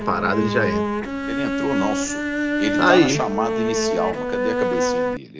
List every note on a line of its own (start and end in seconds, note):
0.00 1.03 G#3
1.04 2.07 C#4
2.07 3.10 D4
3.12 4.14 A3
4.14 5.17 B3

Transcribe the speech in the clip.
parada, ele já entra. Ele entrou, não, Su. Ele Tá tá na chamada inicial, mas cadê a cabecinha dele?